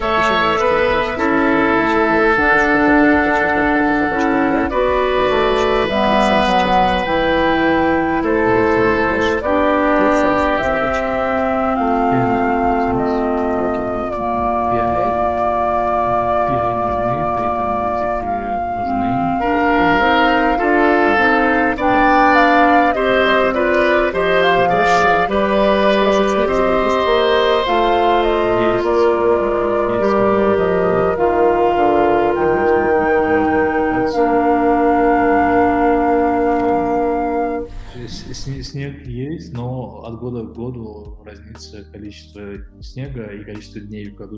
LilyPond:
<<
  \new Staff \with { instrumentName = "flute" } { \time 4/4 \tempo 4 = 51 e''2 fis''2 | d''4 e''8 fis''8 g''4 c''4 | d''4 e''4 f''4 dis''4 | d''2.~ d''8 f''8~ |
f''2~ f''8 g''8 f''8 dis''8 | d''8 dis''16 f''8. d''4 dis''4 f''8 | dis''8 d''4. dis''8 f''4 g''8~ | g''4 f''2. | }
  \new Staff \with { instrumentName = "oboe" } { \time 4/4 cis''8 b'8 a'2. | b'2. a'4 | g'2 f'2~ | f'1~ |
f'8 ais'4 a'4 d''4 c''8 | b'8 c''8 d''8 b'4 c''4.~ | c''8 ais'2.~ ais'8~ | ais'1 | }
  \new Staff \with { instrumentName = "clarinet" } { \time 4/4 a'4 e'4 d'4. e'8 | fis'4 b4 e'2 | d'4 c'2. | ais1 |
c'8 d'8 dis'8 f'8 dis'8 d'4 g'8 | f'8 g'8 gis'8 g'2 f'8~ | f'4. g'4 f'4. | dis'4 d'2. | }
  \new Staff \with { instrumentName = "bassoon" } { \time 4/4 a8 b8 cis'8 a8 d'4. cis'8 | b8 a8 g8 fis8 e4 a4 | b4 c'4 a2 | ais1~ |
ais4 c'8 d'8 c'8 b4 c'8~ | c'8 f4 g4 c'8 ais8 a8~ | a8 ais8 gis8 g8 f8 dis8 d8 dis8~ | dis4 ais2. | }
>>